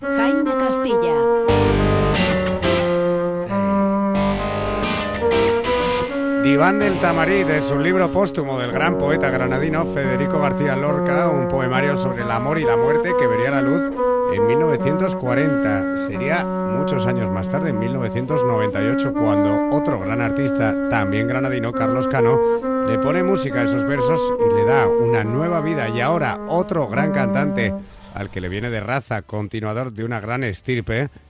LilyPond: \new Staff \with { instrumentName = "bassoon" } { \time 4/4 \tempo 4 = 69 cis'8 c'8 ais4 gis8 fis8 f4 | g4 gis4 ais8 b8 cis'4 | cis2 fis,4. fis8~ | fis8 f4 fis8 gis8 ais8 b8 cis'8 |
b8 ais8 fis8 cis'4 fis4.~ | fis4 b8 cis'8 d'4 cis'4~ | cis'4 c'8 ais8 c'4 cis'8 b8 | ais4 gis2 g4 | }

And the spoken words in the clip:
Jaime Castilla. Diván del Tamarit es un libro póstumo del gran poeta granadino Federico García Lorca, un poemario sobre el amor y la muerte que vería la luz en 1940. Sería muchos años más tarde, en 1998, cuando otro gran artista, también granadino, Carlos Cano, le pone música a esos versos y le da una nueva vida. Y ahora otro gran cantante, al que le viene de raza, continuador de una gran estirpe,